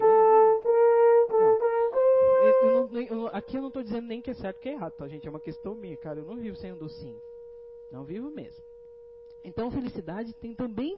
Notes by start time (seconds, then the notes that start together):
0.00 A4
0.65 A#4
1.30 A4
1.60 A#4
1.93 C5
2.89 A#4